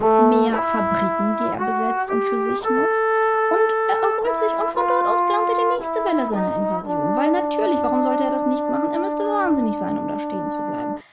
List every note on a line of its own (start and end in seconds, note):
0.00 0.52 A3
0.53 1.58 E4
1.58 2.08 F#4
2.08 2.61 G4
2.64 4.22 A4
4.24 4.75 E4
4.75 5.79 F4
5.79 6.32 E4
6.34 6.83 D#4
6.83 11.01 D4